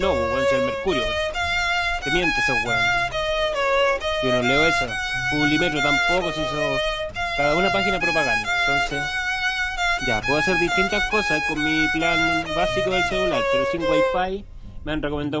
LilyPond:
\new Staff \with { instrumentName = "violin" } { \time 4/4 \tempo 4 = 135 cis''2 dis''4 f''4~ | f''8 fis''8 gis''4 f''4 dis''4 | cis''4 dis''4 f''4 fis''4~ | fis''4 f''4 dis''2 |
f''2 gis''4 f''4 | fis''2 f''8 fis''8 gis''4 | f''8 fis''8 gis''4 fis''4 f''4 | dis''4 f''8 dis''8 cis''4 c''4 | }